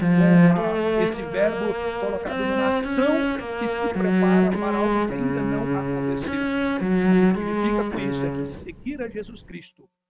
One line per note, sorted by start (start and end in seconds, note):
0.00 0.56 F3
0.56 1.12 A3
1.12 2.25 A#3
2.29 2.83 C4
2.83 3.39 C#4
3.39 3.95 A#3
3.95 4.51 F#3
4.54 5.08 G#3
5.08 6.22 C#3
6.27 6.80 C#4
6.80 7.35 F#3
7.35 7.91 G#3
7.95 8.52 C#3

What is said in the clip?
com a, esse verbo colocado numa ação que se prepara para algo que ainda não aconteceu. O que significa com isso é que seguir a Jesus Cristo,